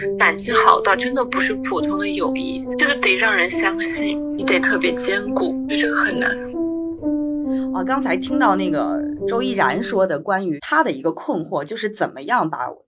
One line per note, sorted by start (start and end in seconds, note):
0.00 0.43 G3
0.49 0.92 A3
0.92 1.32 B3
1.32 1.75 C4
1.77 2.21 D4
2.22 2.64 C4
2.64 3.51 B3
3.51 3.95 E4
3.95 4.39 D4
4.40 4.83 C4
4.84 5.25 B3
5.25 5.68 C4
5.68 6.11 D4
6.12 6.53 B3
6.53 6.96 E4
7.02 7.44 D4
7.44 8.29 C4
8.29 9.16 D4
9.19 10.06 G3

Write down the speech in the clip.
感情好到真的不是普通的友谊，这个得让人相信，你得特别坚固，就这个很难。啊，刚才听到那个周依然说的关于他的一个困惑，就是怎么样把